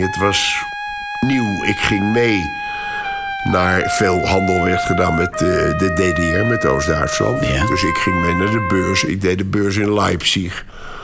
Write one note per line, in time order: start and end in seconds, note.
0.00 3.03 G#5
3.03 3.79 G5
3.80 5.32 F5
5.32 7.59 D#5
7.59 9.11 C5